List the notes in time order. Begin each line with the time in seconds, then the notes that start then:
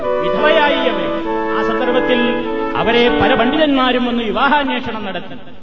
0.00 B3 F#4 B4 D5
0.34 A3
0.61 G#3 E4 E5
0.90 D5
1.23 A3 A4 C#5
1.81 D3 G#4 B4
2.43 C#3 A4
2.74 G#4
3.03 D3 D4 F#4
3.36 C#4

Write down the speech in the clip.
വിധവയായി അവർ. ആ സന്ദർഭത്തിൽ അവരെ പല പണ്ഡിതന്മാരും ഒന്ന് വിവാഹാന്വേഷണം നടത്തി.